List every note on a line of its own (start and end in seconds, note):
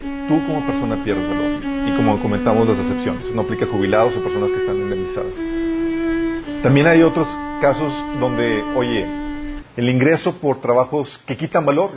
0.02 1.07 C#4
1.07 1.61 D4
1.62 2.15 C#4
2.15 3.19 B3
3.19 5.34 F#4
5.36 6.43 E4
6.44 9.62 D4